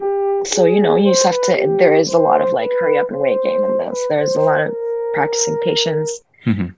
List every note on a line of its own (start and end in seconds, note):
0.00 0.49 G4
0.52 1.04 G#4
1.04 1.29 C5
1.29 1.53 B4
1.53 2.05 G4
2.07 2.58 C5
2.58 3.09 B4
3.10 3.88 C5
3.88 4.14 B4
4.17 4.64 C5
4.64 6.19 A#4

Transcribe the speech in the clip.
so you know you just have to there is a lot of like hurry up and wait game in this there's a lot of practicing patience Mhm.